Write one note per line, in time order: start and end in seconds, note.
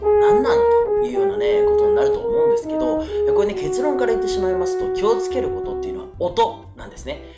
0.02 0.43 G#4
0.43 0.86 A#4
0.86 1.07 G#4
1.13 1.32 G4
1.32 2.20 G#4
2.20 2.63 A#4
2.63 3.06 D#4
3.08 3.51 G#4
3.51 6.14 F#4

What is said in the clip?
何なのというようなね、ことになると思うんですけど、これね、結論から言ってしまいますと、気をつけることっていうのは音なんですね。